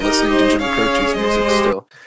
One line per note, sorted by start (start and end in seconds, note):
0.00 0.59 D#4
0.00 0.61 G4
0.00 0.28 A#4
0.00 0.58 D#5
0.31 0.58 C5
0.58 1.16 C#4
0.58 1.46 G#4
0.58 1.16 C#5
0.58 1.12 F5
1.12 1.73 G#3
1.12 1.73 C5
1.12 1.71 D#5
1.46 1.73 G4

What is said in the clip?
listening to Jim Croce's music still.